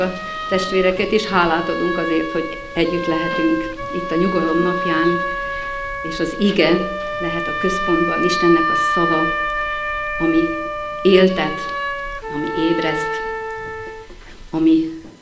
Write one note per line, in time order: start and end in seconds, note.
0.00 0.94 D#5
0.95 2.83 C#5
2.83 3.76 C5
3.76 6.57 C#5
6.57 11.26 D5
11.27 12.21 C#5
12.21 14.09 A4